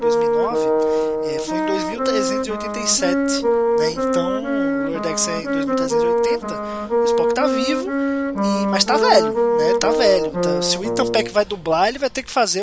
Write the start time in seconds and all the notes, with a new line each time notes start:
0.00 A#3
0.49 D#3
1.46 D#4
1.97 C4
2.47 G#3
2.97 C#4
3.42 A#3
3.95 C4
4.41 C#4
4.93 G#3
5.43 C#4
5.66 C4
5.89 A#3
6.41 G#3
6.88 A#3
7.36 C4
7.84 C#4
8.34 G3
8.85 A3
9.33 A#3
9.80 D#3
10.33 F3
10.81 A#2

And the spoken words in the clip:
2009, é, foi em 2387. Né? Então, o Lower Decks é em 2380, o Spock tá vivo, e, mas tá velho, né? Tá velho. Tá, se o Ethan Peck vai dublar, ele vai ter que fazer